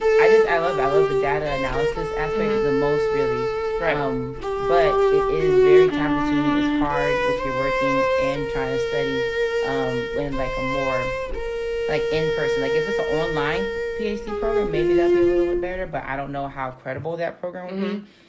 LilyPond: \new Staff \with { instrumentName = "viola" } { \time 4/4 \tempo 4 = 122 a'4 g'2 c''8 ais'8 | a'1~ | a'4 g'2 fis'4 | d'2 b'4 c''4~ |
c''4 ais'2.~ | ais'4 c''2 ais'4~ | ais'1~ | ais'4 gis'4 f'2 | }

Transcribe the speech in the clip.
I just I love it. I love the data analysis aspect the most, really. Right. Um, but it is very time consuming. It's hard if you're working and trying to study um, when like a more like in person. Like if it's an online PhD program, maybe that'd be a little bit better. But I don't know how credible that program would be.